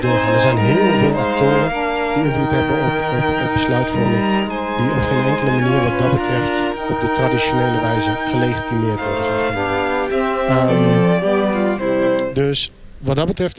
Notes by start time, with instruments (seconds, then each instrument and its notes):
0.00 cello C4, saxophone D#4, violin C5 G#5
0.55 cello G3, violin A#4 A#5
1.12 cello G#3, violin C5 F5
1.66 cello A#3, saxophone D4, violin A#4
2.24 cello D#3, saxophone D#4, violin G5
3.40 cello D#4
3.94 cello G3, violin A#5
4.46 cello G#3, violin C5 G#5
5.61 cello C#4, saxophone F4, violin C#5
5.90 violin B4
6.16 cello D4, violin A#4 A#5
6.72 cello D#4, saxophone D#4, violin G5
8.96 cello A3, violin C5 F5
9.52 cello B3, saxophone D4, violin G4
10.09 saxophone C4, cello C4, violin E5
10.67 cello F3, violin A4 D5
11.20 cello G3, saxophone B3, violin G4
11.53 violin F4
11.77 cello C3, saxophone G3, violin E4 C5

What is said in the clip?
doorgaan. Er zijn heel veel actoren die invloed hebben op, op, op besluitvorming... die op geen enkele manier wat dat betreft op de traditionele wijze gelegitimeerd worden, zoals men dat noemt. Um, dus wat dat betreft